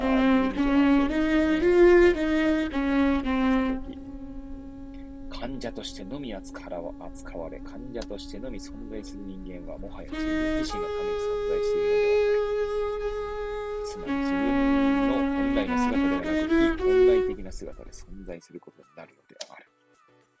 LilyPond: \new Staff \with { instrumentName = "viola" } { \time 4/4 \tempo 4 = 111 c'4 cis'4 dis'4 f'4 | dis'4 cis'4 c'4 cis'4~ | cis'1~ | cis'1~ |
cis'2~ cis'8. dis'4 gis'16~ | gis'1~ | gis'2 cis'2~ | cis'4 b8 cis'8 dis'8 e'8 fis'4 | }